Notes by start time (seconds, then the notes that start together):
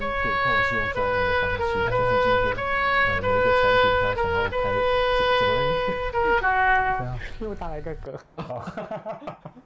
0.00 C#5
0.94 B4
1.58 A#4
1.90 B4
2.57 C#5
3.22 B4
4.16 A#4
4.51 B4
6.13 A#4
6.41 F#4